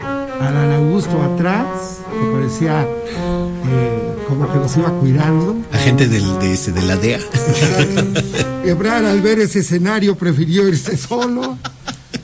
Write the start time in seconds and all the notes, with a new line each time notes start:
0.02 C#4
0.28 C4
0.51 A#3
1.05 F3
1.57 F#3
2.11 A3
2.62 A#3
3.14 F3
3.68 A#3
4.16 G#3
4.46 F#3
4.72 F3
5.22 D#3
5.74 C#3
6.24 F#3
6.79 G#3
7.33 A#3
7.82 G3
8.37 C4
8.86 D4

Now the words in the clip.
Adán Augusto atrás, que parecía eh, como que los iba cuidando. Agente del, de, de la DEA. Ebrard al ver ese escenario prefirió irse solo.